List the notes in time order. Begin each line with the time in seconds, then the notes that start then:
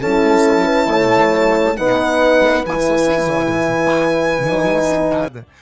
0.00 C#4 E4 A4 A5
0.64 B4
0.87 A3 C#5
1.76 B3 D#4 B4 F#5
2.65 E3 E4 G#5
4.43 D#4